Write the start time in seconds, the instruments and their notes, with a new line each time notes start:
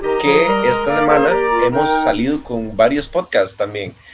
0.00 bassoon D#3, clarinet G4, oboe D#5, flute A#5
0.22 bassoon F3, clarinet G#4
0.44 bassoon G3, clarinet A#4
0.67 bassoon G#3
0.86 bassoon A#3, oboe D5, flute F5
1.07 clarinet G#4, oboe C5
1.28 clarinet G4, oboe D5, flute A#5
1.51 clarinet F4
1.70 bassoon D#3, clarinet D#4, oboe A#4, flute G5